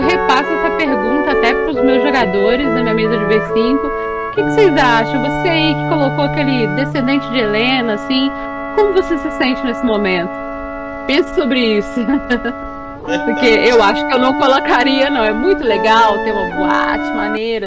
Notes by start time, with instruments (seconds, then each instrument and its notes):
0.00 tuba F#3, trombone F#4, horn A4, trumpet C#5
0.42 trombone E4, horn G#4
0.85 tuba B3, trombone D4, horn F#4, trumpet D5
1.29 tuba A3, trombone C#4
1.72 tuba G#3, trombone B3, horn B4, trumpet E5
2.19 tuba F#3
2.61 tuba E3, trombone E4, horn A4
3.03 horn G#4, trumpet D5
3.46 tuba A3, horn A4, trumpet C#5
4.35 tuba D3, trombone D4, trumpet F#5
6.92 tuba A3, trombone C#4, trumpet E5
13.06 trombone D4, tuba D4, trumpet F#5
15.63 trombone A3, tuba C#4, trumpet A5
16.50 trombone D4, tuba D4, trumpet F#5
16.96 trombone E4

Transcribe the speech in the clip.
repasso essa pergunta até para os meus jogadores da minha mesa de V5. O que, que, vocês acham? Você aí que colocou aquele descendente de Helena, assim, como você se sente nesse momento? Pense sobre isso. Porque eu acho que eu não colocaria, não. É muito legal ter uma boate maneira,